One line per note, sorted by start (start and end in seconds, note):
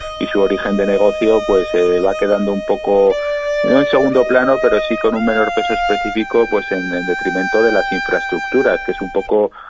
0.00 3.08 D#5
3.10 4.13 D5
4.13 5.16 D#5
5.16 6.17 F5
6.17 9.28 G5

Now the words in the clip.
y su origen de negocio, pues eh, va quedando un poco no en segundo plano, pero sí con un menor peso específico, pues en, en, detrimento de las infraestructuras, que es un poco